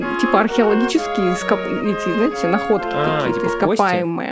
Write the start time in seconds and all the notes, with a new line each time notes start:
0.00 C#4 F4 G#4 C#5
0.22 C4
0.46 A#3 F#4 A#4 F#5
0.68 C5
0.91 G#3 G#4 C#5 F5
1.38 F#3 A#4 D#5
1.83 G#3 G#4 C5
2.30 C#3 C#5 F5
2.77 A3 F4 C5
3.22 A#3 A#4 C#5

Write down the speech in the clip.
типа археологические эти, знаете, находки а, какие-то типа ископаемые.